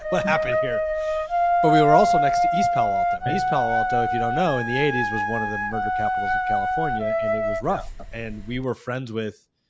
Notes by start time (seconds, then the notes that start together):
0.00 D#5
1.26 F5
3.18 F#5
4.43 G#5
5.71 F#5
6.99 E5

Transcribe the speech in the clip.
What happened here?" But we were also next to East Palo Alto. Right. East Palo Alto, if you don't know, in the 80s was one of the murder capitals of California and it was rough. Yeah. And we were friends with